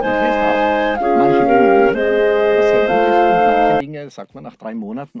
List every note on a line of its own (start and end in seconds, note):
0.00 0.99 G#3
0.00 0.96 D#4
0.00 0.96 C5
0.00 0.95 G#5
0.95 1.93 C#4
0.95 1.46 F4
0.95 1.47 G#4
0.95 1.90 F5
1.46 1.93 G4
1.46 1.94 A#4
1.93 2.86 G#3
1.93 2.88 G#4
1.93 3.80 C5
1.93 2.87 D#5
2.86 3.80 A3
2.86 3.36 F4
2.86 3.80 F5
3.37 3.80 D#4